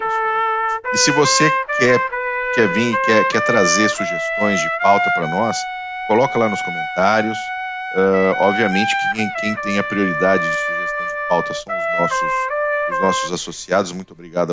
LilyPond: \new Staff \with { instrumentName = "trumpet" } { \time 4/4 \tempo 4 = 144 a'2 b'4 c''4 | d''8 c''8 b'2 c''4 | d''4. e''2 f''8~ | f''8 fis''2.~ fis''8~ |
fis''2.~ fis''8 e''8 | fis''4 g''4 fis''8 e''8 d''4~ | d''1 | e''4 c''4 d''4 c''4 | }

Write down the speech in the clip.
pessoal. E se você quer, quer vir e quer, quer trazer sugestões de pauta para nós, coloca lá nos comentários. Uh, obviamente que quem, quem, tem a prioridade de sugestão de pauta são os nossos, os nossos associados. Muito obrigado